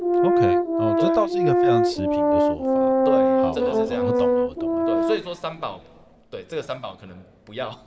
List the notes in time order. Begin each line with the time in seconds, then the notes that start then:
0.00 F4
0.64 E4
1.28 F4
1.96 D4
2.57 C4
3.56 B3
3.70 A3
3.87 B3
4.56 E4